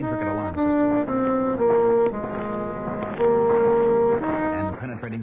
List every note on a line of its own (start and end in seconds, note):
0.00 0.53 D#4
0.55 1.06 D4
1.06 1.57 C4
1.57 2.10 A#3
2.11 3.16 G#3
3.17 4.19 A#3
4.19 4.72 D#4